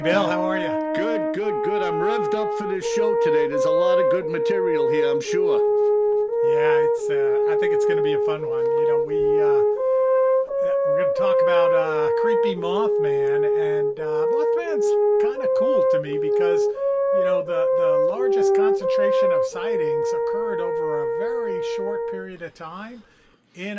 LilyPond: \new Staff \with { instrumentName = "horn" } { \time 4/4 \tempo 4 = 86 dis'2 gis'2 | ais'4 c''4 ais'4. gis'8~ | gis'4 ais'4 gis'2 | ais'4 gis'4 c''4 cis''4 |
c''4 ais'4 gis'2 | ais'4 gis'4 c''4 gis'4 | cis''4 c''4 g'4 c''4 | ais'1 | }